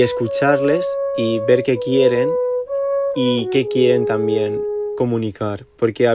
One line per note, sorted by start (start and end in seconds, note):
0.00 0.24 B4
0.24 1.68 C#5
1.73 2.66 B4
2.66 3.14 C#5
3.14 3.38 B4
3.38 3.61 F#4
3.61 5.05 G#4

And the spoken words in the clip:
escucharles y ver qué quieren y qué quieren también comunicar. Porque a